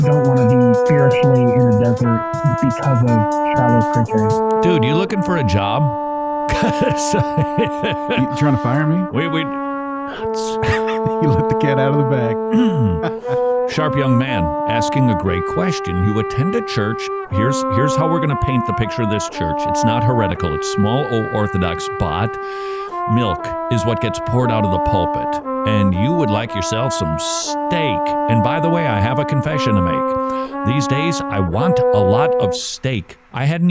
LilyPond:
\new Staff \with { instrumentName = "trombone" } { \time 4/4 \tempo 4 = 59 b2 e'4 d'4 | a4 d'2.~ | d'4 cis'4 a2~ | a4 b8 c'8 d'4 g'4~ |
g'4 c'4 f'8 e'8 d'4 | g'2~ g'8 f'8 e'4 | d'4 c'8 d'8 e'4 d'4~ | d'4 c'4 cis'4 b4 | }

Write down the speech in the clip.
don't want to be spiritually in a desert because of shallow preaching. Dude, you looking for a job? you trying to fire me? We we nuts. you let the cat out of the bag. Sharp young man asking a great question. You attend a church. Here's here's how we're going to paint the picture of this church. It's not heretical. It's small O orthodox, but milk is what gets poured out of the pulpit. And you would like yourself some steak. And by the way, I have a confession to make. These days, I want a lot of steak. I hadn't